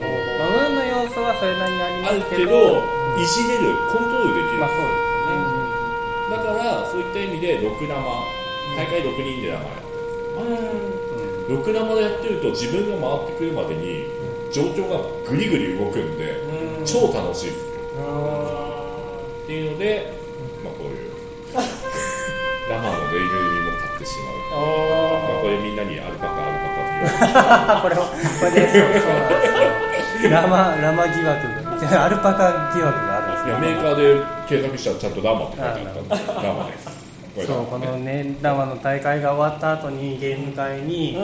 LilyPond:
\new Staff \with { instrumentName = "oboe" } { \time 4/4 \tempo 4 = 55 ais'4 c''4 ais'16 dis''16 ais'4.~ | ais'2. c''4~ | c''4 ais'2.~ | ais'1~ |
ais'1 | c''4 d''4 c''2 | g'2 a'2 | gis'4 e'2. | }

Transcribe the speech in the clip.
まあ、運の要素はそれなりにありますけど。ど、いじれるコントロールできる。んまあそうですよね、だからそういった意味で6ラマ。大会6人でラマや ってるん。ですよ、6ラマでやってると自分が回ってくるまでに 状況がぐりぐり動くんで、うん。超楽しいですよ。あっていうので、まあ、こういうラマのぬいぐるみも買ってしまう、ー。まあ、おこれみんなにアルパカアルパカって言われてあ これをこれでそうそうなんですよ。ラマラマ疑惑が。アルパカ疑惑があるんですよ。いやメーカーで検索したらちゃんとラマって書いてあったんでラマですそうこのねラマの大会が終わった後にゲーム会にうん。